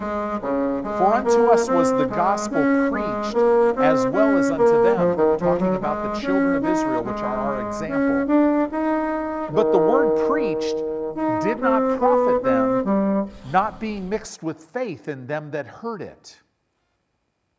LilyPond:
\new Staff \with { instrumentName = "bassoon" } { \time 4/4 \tempo 4 = 145 gis4 cis4 gis4 ais4 | c'4 gis4 cis'4 gis4 | ais4 c'4 cis'4 ais4 | f8 dis8 f8 fis8 gis4 cis'4 |
dis'4 gis2 cis'4 | d'4 dis'2 dis4~ | dis2. dis'4 | c'4 b4 c'4 g4 | }